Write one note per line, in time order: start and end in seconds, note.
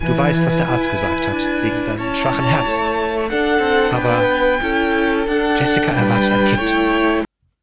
0.00 0.67 E3
0.00 3.28 E4
0.00 1.97 B4
0.00 1.98 G#5
0.67 1.31 E4
1.31 1.97 D4
1.97 2.63 C#4
1.97 3.29 C#5
1.97 3.29 A5
2.66 3.31 A3
3.28 4.60 D4
3.28 3.59 D4
3.28 3.94 A4
3.28 3.95 F#5
3.59 3.92 C4
3.93 4.59 B3
3.93 4.60 B4
3.93 5.27 G5
4.60 5.27 C#4
4.60 5.26 E4
4.60 5.94 A4
5.27 5.92 D4
5.27 6.60 D4
5.27 5.93 F#5
5.93 6.58 G3
5.93 6.56 B4
5.93 7.24 G5
6.56 7.24 A3
6.56 7.25 E4
6.56 7.22 C#5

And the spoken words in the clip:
Du weißt, was der Arzt gesagt hat, wegen deinem schwachen Herzen. Aber Jessica erwartet ein Kind.